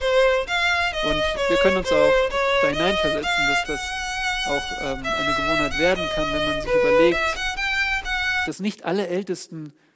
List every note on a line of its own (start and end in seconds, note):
0.00 0.46 C5
0.47 0.92 F5
0.92 1.36 D#5
1.36 1.82 C#5
1.84 2.30 C5
2.30 2.72 C#5
2.72 3.18 D#5
3.22 3.64 F5
3.64 5.02 F#5
5.04 5.70 E5
5.70 5.93 F#5
5.95 6.64 D#5
6.66 7.11 B4
7.11 7.34 E5
7.35 7.56 F#5
7.56 8.02 G5
8.04 8.49 F#5